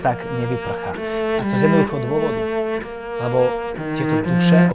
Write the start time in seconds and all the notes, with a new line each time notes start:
0.00 A#3
0.96 A3
1.42 G3
1.87 A3
2.81 A#3
3.77 D#3
4.24 F3